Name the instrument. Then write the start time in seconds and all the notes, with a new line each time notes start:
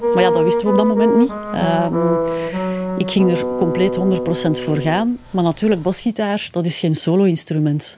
bassoon
0.00 A#3
0.63 B3
0.94 A#3
1.28 G#3
1.58 F#3
1.90 E3
2.51 F#3
3.15 B2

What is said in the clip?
Maar ja, dat wisten we op dat moment niet. Ehm, ik ging er compleet 100% voor gaan. Maar natuurlijk, basgitaar, dat is geen solo-instrument.